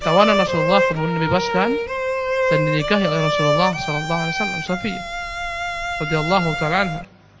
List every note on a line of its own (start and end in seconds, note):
0.01 0.47 D5
0.47 0.94 C5
0.95 1.87 A#4
1.87 2.79 C5
2.79 3.72 D5
3.72 4.66 G5
4.67 7.01 F5